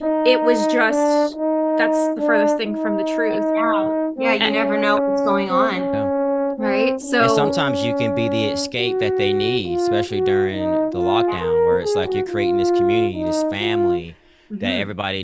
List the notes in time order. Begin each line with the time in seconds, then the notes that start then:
0.00 D#4
0.87 D4
1.31 D#4
2.17 D4
2.63 D#4
4.16 C4
4.39 C#4
5.47 C4
5.69 C#4
6.56 C4
7.01 C#4
8.75 F#4
9.63 F4
10.07 F#4
10.51 D#4
10.92 F4
11.40 A#4
11.82 G#4
12.04 F#4
12.26 F4
13.13 D#4
13.59 F4